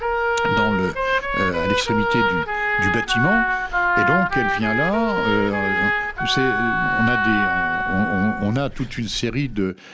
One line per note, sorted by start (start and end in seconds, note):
0.00 0.92 A#4
0.95 1.21 C5
1.21 1.52 C#5
1.53 1.83 B4
1.85 2.46 A#4
2.46 3.07 G#4
3.07 3.68 F#4
3.71 4.30 F4
4.30 4.60 G4
4.61 4.91 G#4
4.92 5.51 A#4
5.51 6.12 G#4
6.16 8.61 F#4